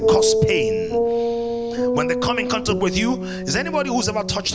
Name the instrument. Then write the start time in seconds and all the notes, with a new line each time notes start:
tuba
0.00 A3
0.90 A#3
1.76 B3
2.67 F#3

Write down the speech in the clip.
cause pain. When they come in contact with you, is anybody who's ever touched